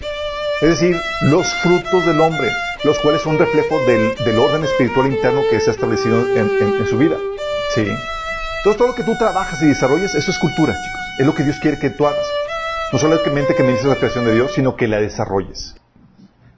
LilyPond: \new Staff \with { instrumentName = "violin" } { \time 4/4 \tempo 4 = 130 d''2 e''4 f''4 | e''4 f''4 d''4 ais'4 | c''4 d''4 c''8 ais'8 a'4~ | a'8 g'2.~ g'8 |
d''4 e''2 fis''4~ | fis''1~ | fis''2 d''4 e''4 | d''4 c''4 d''2 | }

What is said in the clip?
Es decir, los frutos del hombre, los cuales son reflejo del, orden espiritual interno que se ha establecido en, su vida. ¿Sí? Entonces, todo lo que tú trabajas y desarrollas, eso es cultura, chicos. Es lo que Dios quiere que tú hagas. No solamente que dices la creación de Dios, sino que la desarrolles.